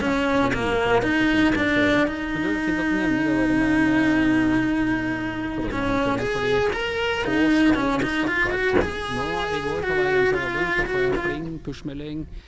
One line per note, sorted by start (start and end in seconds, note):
0.00 0.52 C#4
0.53 1.02 A#3
1.02 1.53 D#4
1.55 2.07 D4
2.07 5.69 D#4
5.71 6.18 C#4
6.18 6.70 G#4
6.73 7.24 A#4
7.24 7.74 D#4
7.74 8.00 C#4
8.02 8.27 D#4
8.27 8.50 F4
8.50 8.76 F#4
8.81 9.83 G#4
9.83 10.33 F#4
10.33 10.85 F4
10.85 11.11 F#4
11.15 11.41 F4